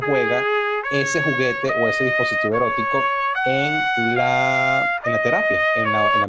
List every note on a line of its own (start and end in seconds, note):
0.01 0.83 G#4
0.83 1.66 C#5
1.67 2.51 D#5
2.52 3.34 C#5
3.34 4.16 F#5
4.16 4.99 F5
5.03 5.85 D#5
5.85 6.24 C#5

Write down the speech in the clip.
juega ese juguete o ese dispositivo erótico en la, en la terapia, en la, en la